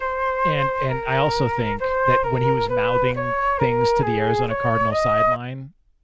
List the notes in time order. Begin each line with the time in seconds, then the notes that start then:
0.00 C5
0.89 A#4
1.80 C5
2.23 A#4
2.68 B4
3.15 C#5
3.58 A#4
4.02 G#4
4.49 C#5
4.91 D#5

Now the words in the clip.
And and I also think that when he was mouthing things to the Arizona Cardinal sideline,